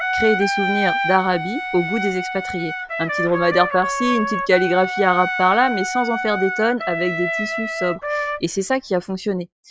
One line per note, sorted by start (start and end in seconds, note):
0.00 0.40 F#5
0.40 1.18 G5
1.18 2.88 F#5
2.89 3.08 E5
3.08 3.28 D5
3.33 3.50 C#5
3.50 3.70 D5
3.70 4.50 C#5
4.50 6.79 F#5
6.79 7.99 E5
8.01 8.41 D5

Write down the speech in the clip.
Créer des souvenirs d'Arabie au goût des expatriés. Un petit dromadaire par-ci, une petite calligraphie arabe par-là, mais sans en faire des tonnes avec des tissus sobres. Et c'est ça qui a fonctionné.